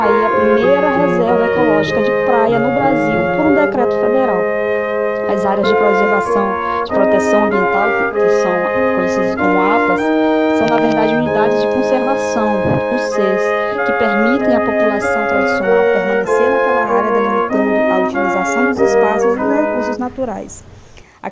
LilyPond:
<<
  \new Staff \with { instrumentName = "trumpet" } { \time 4/4 \tempo 4 = 96 cis''2 dis''2 | f''2 dis''2~ | dis''4 f''4 cis''4 dis''4 | f''4 dis''2 f''4 |
g''2 gis''2~ | gis''4 dis''4 f''4 dis''4 | f''4 fis''4 gis''4 cis''4 | dis''4 f''4 dis''8. cis''16 b'4 | }
  \new Staff \with { instrumentName = "horn" } { \time 4/4 ais'8 c''8 cis''2 c''4 | cis''2 c''2~ | c''2 ais'4 gis'4~ | gis'8 ais'8 c''2 ais'4~ |
ais'2 c''2~ | c''2 cis''4 dis''4 | cis''2 c''4 ais'4 | gis'8 fis'8 f'8 gis'8 ais'4 gis'4 | }
  \new Staff \with { instrumentName = "trombone" } { \time 4/4 f'4 gis'4 ais'4 gis'4~ | gis'1~ | gis'4 f'2 dis'4 | f'8 g'8 gis'2 f'4 |
dis'1~ | dis'4 gis'2.~ | gis'4 ais'4 f'2 | dis'4 cis'4 ais4 dis'4 | }
  \new Staff \with { instrumentName = "tuba" } { \time 4/4 ais8 gis8 fis8 f8 fis8 dis8 gis4 | cis8 dis8 f8 g8 gis2~ | gis4 a4 ais4 c'4 | cis'4 gis4 c'4 d'4 |
dis'4 dis4 gis2~ | gis2 cis'4 c'4 | cis'8 c'8 ais4 a4 ais4 | c'4 cis'4 g4 gis4 | }
>>